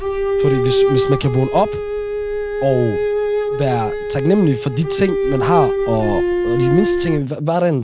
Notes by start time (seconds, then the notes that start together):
0.00 G4
1.21 G#4
4.83 G4
5.99 F4